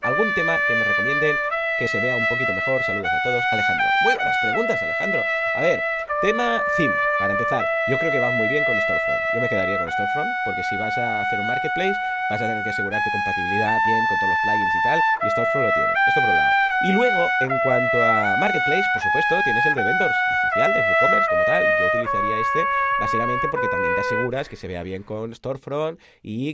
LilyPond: \new Staff \with { instrumentName = "trumpet" } { \time 4/4 \tempo 4 = 79 d''2 e''2 | fis''4 g''8 fis''8 e''2 | d''2 e''2~ | e''4 fis''2.~ |
fis''4 gis''4 a''2 | e''4 g''4 fis''4 e''4 | fis''4 gis''4 fis''4 e''4 | dis''4 cis''2 b'4 | }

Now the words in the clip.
¿Algún tema que me recomienden que se vea un poquito mejor? Saludos a todos. Alejandro. Muy buenas preguntas, Alejandro. A ver, tema theme. Para empezar, yo creo que va muy bien con Storefront. Yo me quedaría con Storefront porque si vas a hacer un marketplace vas a tener que asegurarte compatibilidad bien con todos los plugins y tal, y Storefront lo tiene. Esto por un lado. Y luego, en cuanto a marketplace, por supuesto, tienes el de vendors oficial de WooCommerce como tal. Yo utilizaría este básicamente porque también te aseguras que se vea bien con Storefront y